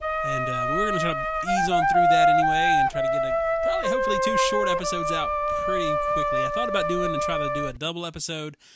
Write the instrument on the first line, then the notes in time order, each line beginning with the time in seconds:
flute
0.00 D#5
1.46 F5
1.56 G5
1.70 F5
1.81 G5
1.94 F5
2.41 G5
2.93 E5
3.83 C5
4.81 D5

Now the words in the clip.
And uh, but we're going to try to ease on through that anyway and try to get a probably hopefully two short episodes out pretty quickly. I thought about doing and try to do a double episode